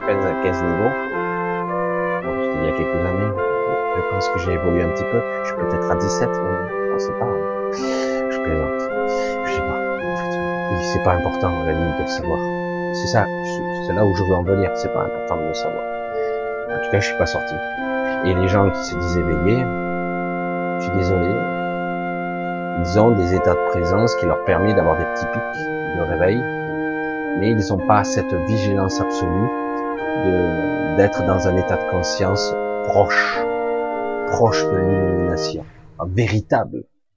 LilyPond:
<<
  \new Staff \with { instrumentName = "trumpet" } { \time 4/4 \tempo 4 = 54 c''4. d''8 e''4 f''4 | e''4 d''2 e''4 | f''4 gis''4 g''4 a''4~ | a''4 f''2 g''4~ |
g''8 f''2.~ f''8~ | f''2 g''2~ | g''4 gis''2 g''4~ | g''4 f''2 dis''4 | }
  \new Staff \with { instrumentName = "horn" } { \time 4/4 g'4 a'8 b'8 c''4. b'8 | c''2 b'4 c''4~ | c''1~ | c''4 d''2. |
c''4 a'2.~ | a'4 c''4 d''4 ais'4~ | ais'4 c''4 ais'2 | c''2 ais'8 gis'8 g'4 | }
  \new Staff \with { instrumentName = "trombone" } { \time 4/4 e'4 f'4 g'4 f'4 | g'4 a'4 g'2 | c'4 f'4. e'8 f'4~ | f'1 |
e'4 c'2.~ | c'4 f'2 dis'4~ | dis'2 f'4 dis'4~ | dis'2 d'4 ais4 | }
  \new Staff \with { instrumentName = "tuba" } { \time 4/4 c'4 f4 c'4 a4 | g4 f4 g4 c'4 | gis8 g8 f4 c'4 f4~ | f4 ais4. a8 ais4 |
c'4 f2.~ | f4 a4 ais4 dis4 | dis'8 d'8 c'4 d'4 dis'8 d'8 | c'8 ais8 gis4 ais4 dis4 | }
>>